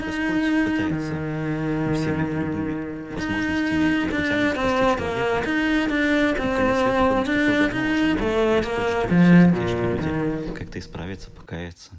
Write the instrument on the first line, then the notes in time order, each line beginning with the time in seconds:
cello
0.00 D#4
0.90 D#3
3.17 D#4
4.11 D4
4.55 C4
4.98 A#3
5.44 D#4
5.89 D4
6.38 C4
7.26 D4
7.71 D#4
8.19 A3
8.62 A#3
9.10 F3
9.52 A#2
10.00 D#3